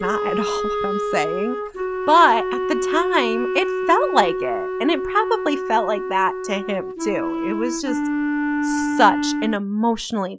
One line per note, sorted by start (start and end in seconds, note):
0.00 1.71 G#4
1.74 6.96 F#4
6.96 7.82 E4
7.82 9.56 D4